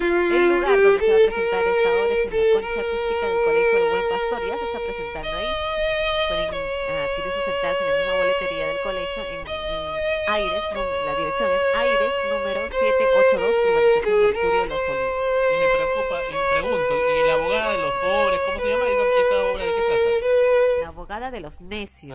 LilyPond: \new Staff \with { instrumentName = "violin" } { \time 4/4 \tempo 4 = 92 f'4 g'8 a'8 ais'4. a'8 | ais'1 | dis''2 cis''2~ | cis''2~ cis''8 dis''4.~ |
dis''8 cis''2. c''8~ | c''8 ais'4 gis'8 ais'8 c''4.~ | c''4 cis''8 b'4. cis''4~ | cis''8 b'4. ais'4 b'4 | }